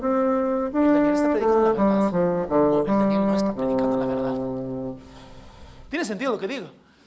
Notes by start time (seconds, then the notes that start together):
0.00 C4
0.72 D4
1.39 A3
1.76 G3
2.11 F3
2.48 D3
2.86 G3
3.54 C3